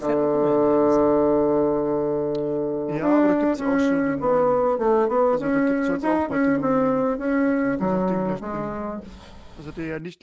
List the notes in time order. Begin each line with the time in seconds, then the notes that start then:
0.00 D3
3.00 D4
3.57 C#4
4.20 B3
4.78 A3
5.08 B3
5.39 C#4
6.02 D#4
6.29 C#4
6.61 C4
7.18 C#4
7.79 F#3
8.40 G#3